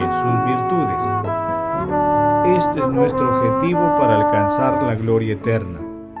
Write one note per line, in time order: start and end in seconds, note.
0.00 1.24 F#4
1.26 1.88 E4
1.88 2.76 D4
2.76 2.91 C4
2.94 3.09 B3
3.10 3.71 C4
3.71 4.95 D4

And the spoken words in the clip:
en sus virtudes. Este es nuestro objetivo para alcanzar la gloria eterna.